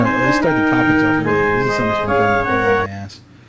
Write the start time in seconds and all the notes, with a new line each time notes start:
0.00 C4 D#4 C5 G#5
0.23 D4
0.41 D#4 A#4 G5
0.83 D#3
1.23 G#3 C5 G#5
1.67 G#4 D#5
2.06 C#4 C#5 F5
2.44 C4 A#4 F#5
2.64 A#3